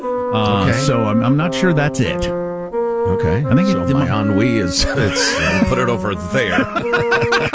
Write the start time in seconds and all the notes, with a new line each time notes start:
0.00 B3
0.66 C4
1.37 C3
2.02 F3
2.70 A#3
3.42 C4
4.08 C#4
4.77 C#3
5.44 F#3
6.12 G#3
6.80 A#3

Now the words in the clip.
Uh, okay. So I'm, I'm not sure that's it. Okay. I think so. It, my ennui is it's uh, put it over there.